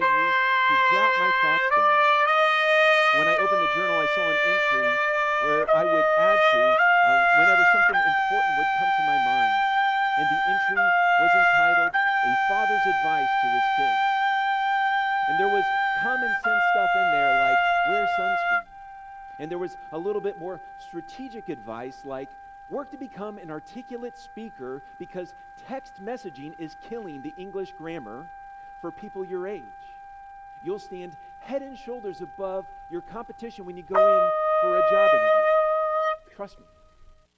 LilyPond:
\new Staff \with { instrumentName = "trumpet" } { \time 4/4 \tempo 4 = 53 c''4. d''8 dis''4 d''4~ | d''4 dis''4 f''4 g''4~ | g''4. f''4 g''4.~ | g''2~ g''8 f''4.~ |
f''8 g''2.~ g''8~ | g''1~ | g''1~ | g''2 dis''2 | }